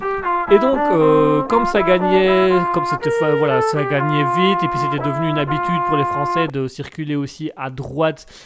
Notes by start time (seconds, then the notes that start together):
0.00 G4
0.23 F4
0.48 E4
0.74 D4
0.99 C4
1.49 F4
1.76 E4
1.99 D4
2.26 E4
2.50 F4
3.01 A#4
3.49 A4
3.75 G4
3.98 F4
5.00 E4
5.47 F4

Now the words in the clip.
Et donc, euh, comme ça gagnait, comme c'était, voilà, ça gagnait vite, et puis c'était devenu une habitude pour les Français de circuler aussi à droite